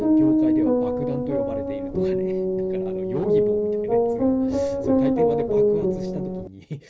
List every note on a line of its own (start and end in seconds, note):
0.00 0.65 D#4
0.65 1.28 B3
1.28 1.93 C#4
1.94 3.23 F#3
3.24 3.88 G#3
3.88 4.19 A#3
4.19 4.51 C4
4.52 4.84 C#4
4.86 5.16 C4
5.16 5.48 A#3
5.48 5.80 G#3
5.81 6.45 F#3